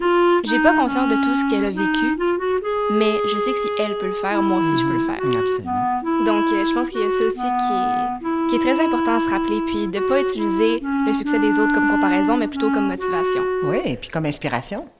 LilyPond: \new Staff \with { instrumentName = "clarinet" } { \time 4/4 \tempo 4 = 139 f'4 dis'4 cis'2 | dis'4 f'8 fis'8 gis'2~ | gis'2 e'2 | fis'4 b4 e'2 |
fis'4 b2 e'4~ | e'2. fis'4 | e'4 cis'4 d'2~ | d'4 cis'4 fis'2 | }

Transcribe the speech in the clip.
J'ai pas conscience de tout ce qu'elle a vécu, mais je sais que si elle peut le faire, moi aussi, je peux le faire. Absolument. Donc, euh, je pense qu'il y a ça aussi qui est, qui est très important à se rappeler, puis de pas utiliser le succès des autres comme comparaison, mais plutôt comme motivation. Oui, et puis comme inspiration.